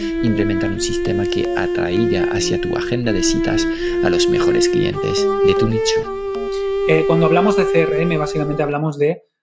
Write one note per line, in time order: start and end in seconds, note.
0.00 0.76 E4
0.76 3.04 F4
3.04 3.79 E4
3.79 4.93 F4
4.94 5.70 G4
5.70 6.03 A4
6.03 8.69 G4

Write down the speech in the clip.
implementar un sistema que atraiga hacia tu agenda de citas a los mejores clientes de tu nicho. Eh, cuando hablamos de CRM, básicamente hablamos de